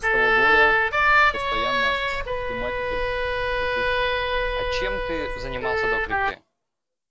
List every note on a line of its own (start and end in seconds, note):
0.02 0.91 A4
0.91 1.33 D5
1.33 2.23 C#5
2.26 5.61 B4
5.61 6.07 A4
6.10 6.31 G4